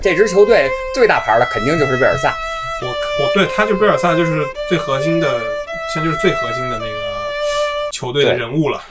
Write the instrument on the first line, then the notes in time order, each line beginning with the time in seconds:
violin
0.03 C5
1.13 E5
2.81 D5
3.41 C5
4.54 D5
5.66 E5
6.79 D5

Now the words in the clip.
这支球队最大牌的肯定就是贝尔萨，我我对他就贝尔萨就是最核心的，现在就是最核心的那个球队的人物了。